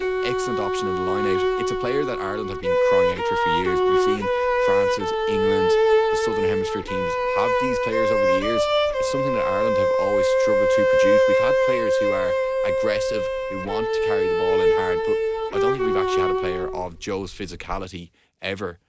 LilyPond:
\new Staff \with { instrumentName = "violin" } { \time 4/4 \tempo 4 = 114 fis'1~ | fis'4 b'4 ais'4 fis'4 | b'4. a'2~ a'8~ | a'4 b'2 c''4 |
d''4 c''2.~ | c''1~ | c''2 a'2~ | a'4. g'8 fis'2 | }